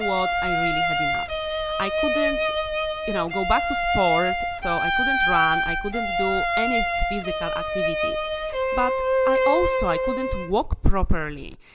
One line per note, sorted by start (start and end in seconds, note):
0.00 1.28 F5
1.28 3.26 D#5
3.30 4.61 F5
4.61 5.92 G5
5.92 7.23 F5
7.23 8.52 D#5
8.52 10.50 C5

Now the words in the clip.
what? I really had enough. I couldn't you know go back to sport so i couldn't run i couldn't do any physical activities but I also I couldn't walk properly.